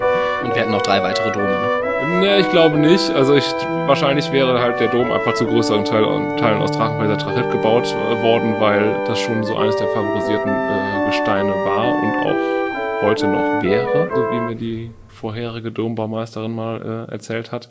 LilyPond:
<<
  \new Staff \with { instrumentName = "trumpet" } { \time 4/4 \tempo 4 = 132 d''4 fis''4. e''8 d''4 | e''4 fis''4 g''2~ | g''2 d''4 e''4 | fis''1 |
g''1~ | g''8. a''16 ais''2 a''4~ | a''4 ais''4 a''4 g''4~ | g''4 fis''4 e''8 d''8 c''4 | }
  \new Staff \with { instrumentName = "horn" } { \time 4/4 b'4 cis''8 b'8 cis''4 b'4~ | b'8 ais'8 b'2.~ | b'2. a'4~ | a'1 |
ais'2. b'4~ | b'8 c''8 d''4 e''2 | d''2~ d''8 c''8 b'4 | a'2 b'4 a'4 | }
  \new Staff \with { instrumentName = "trombone" } { \time 4/4 fis'1 | e'4 fis'4 e'2~ | e'2 fis'4 e'4 | d'1~ |
d'1~ | d'4 g'2. | fis'4 g'4 fis'4 g'4 | e'4 d'4 b4 e'4 | }
  \new Staff \with { instrumentName = "tuba" } { \time 4/4 b4 ais2 b4 | cis'4 dis'4 e'2 | e2 b4 cis'4 | d'2 d2 |
g1~ | g4 g'8 a8 e'8 b8 c'4 | d'4 g4 d'4 e'4 | cis'4 d'4 gis4 a4 | }
>>